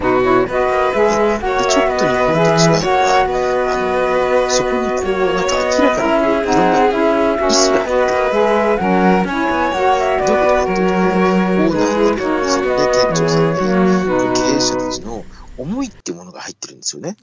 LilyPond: <<
  \new Staff \with { instrumentName = "flute" } { \time 4/4 \tempo 4 = 128 b'8 cis''8 dis''4 e''4 fis''8 e''8 | dis''4 e''4 fis''4 dis''4~ | dis''2~ dis''8. cis''4 dis''16~ | dis''8. e''4 fis''4 e''4~ e''16~ |
e''8. dis''4 e''4 fis''4 gis''16~ | gis''8. fis''8 e''8 d''4 cis''4~ cis''16~ | cis''4 b'4 cis''4 dis''4 | cis''2 b'2 | }
  \new Staff \with { instrumentName = "violin" } { \time 4/4 fis'4 b'2 cis''4 | b'2 cis''4 b'4~ | b'2~ b'8. cis''4~ cis''16~ | cis''16 b'8 ais'8 gis'2~ gis'8 fis'16~ |
fis'8. b'2 ais'4 cis''16~ | cis''4.~ cis''16 b'4 ais'4~ ais'16~ | ais'4 gis'4 fis'2 | gis'4 fis'2. | }
  \new Staff \with { instrumentName = "saxophone" } { \time 4/4 dis'8 e'8 fis'4 gis'4 fis'4~ | fis'4 gis'4 fis'2~ | fis'1~ | fis'8. e'4 dis'4 e'4 cis'16~ |
cis'8. fis'4 gis'4 cis'4 e'16~ | e'8. fis'2.~ fis'16~ | fis'4 dis'8 e'8 dis'8 cis'8 b4~ | b4 ais4 dis'2 | }
  \new Staff \with { instrumentName = "cello" } { \time 4/4 b,4 b8 ais8 gis4 ais4 | b4 e4 ais4 b4~ | b2~ b8. ais4 b16~ | b8. cis'4 c'4 cis'4 ais16~ |
ais8. b8 ais8 gis4 fis4 cis'16~ | cis'16 b8 ais4 b4 fis4~ fis16~ | fis4 gis4 ais4 b4 | e4 fis4 b,2 | }
>>